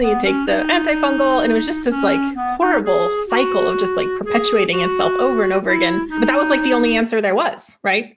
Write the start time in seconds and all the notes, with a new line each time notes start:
0.01 B3
0.23 C#4
0.46 D#4
1.87 C#4
2.34 B3
2.58 D#4
2.83 G#4
3.27 F#4
4.22 G#4
4.69 F#4
5.64 E4
6.07 D#4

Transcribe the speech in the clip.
Then you'd take the antifungal. And it was just this like horrible cycle of just like perpetuating itself over and over again. But that was like the only answer there was, right?